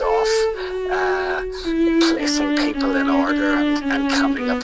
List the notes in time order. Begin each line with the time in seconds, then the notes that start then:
0.01 A4
0.54 F#4
1.64 E4
2.18 D4
2.74 C#4
3.27 D4
3.81 C#4
4.37 B3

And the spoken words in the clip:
off uh, placing people in order and, and coming up